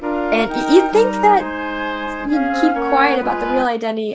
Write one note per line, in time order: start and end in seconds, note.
0.00 0.45 D4
0.00 0.46 F4
0.00 1.38 A#4
0.00 0.47 F5
0.48 2.30 D#4
0.48 0.92 D#4
0.48 0.93 G5
0.92 1.37 G3
0.92 1.38 A#5
1.38 2.29 G#3
1.38 2.28 C5
1.38 2.29 G#5
2.28 2.51 C#4
2.28 3.20 C#4
2.28 2.73 G#4
2.28 2.77 F5
2.51 2.73 C4
2.73 3.19 A#3
2.73 3.19 C#5
2.73 3.22 F#5
3.19 3.65 G#3
3.19 3.65 F4
3.19 3.64 B4
3.19 3.65 G#5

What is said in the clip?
And you'd think that you'd keep quiet about the real identity.